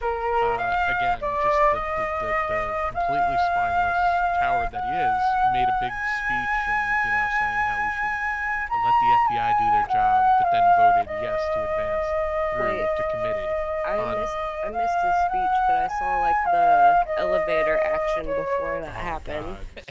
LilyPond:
\new Staff \with { instrumentName = "flute" } { \time 4/4 \tempo 4 = 102 ais'4 f''4 d''4 dis''4~ | dis''4 f''2. | fis''2 gis''2~ | gis''2~ gis''8. ais''4 gis''16~ |
gis''8. fis''4 f''4 dis''4~ dis''16~ | dis''1~ | dis''4 f''4 fis''4 gis''4 | f''4 dis''2 cis''4 | }